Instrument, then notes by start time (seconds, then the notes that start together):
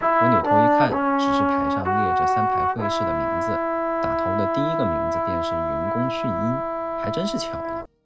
trombone
0.01 E4
0.44 D4
0.92 C#4
1.84 F#4
2.80 E4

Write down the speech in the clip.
我扭头一看，指示牌上列着三排会议室的名字，打头的第一个名字便是云宫迅音，还真是巧了。